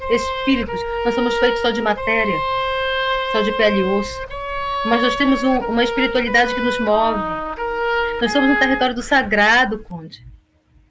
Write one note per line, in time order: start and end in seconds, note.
0.00 0.66 C5
0.67 1.96 A#4
1.96 4.26 C5
4.29 5.60 C#5
5.60 6.25 A#4
6.25 6.90 B4
6.90 7.56 D#4
7.57 8.23 A#4
8.24 8.90 G#4